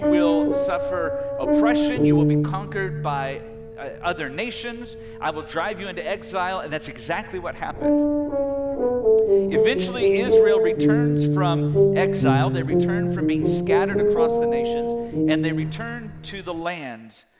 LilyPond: \new Staff \with { instrumentName = "tuba" } { \time 4/4 \tempo 4 = 123 d'4 cis'2 d'4 | d4 a2.~ | a1~ | a1 |
d'4 cis'4 b8 a8 g8 a8 | fis8 g8 a4 d2 | g4 c4 f4 dis8 f8 | g8 gis8 ais2 dis4 | }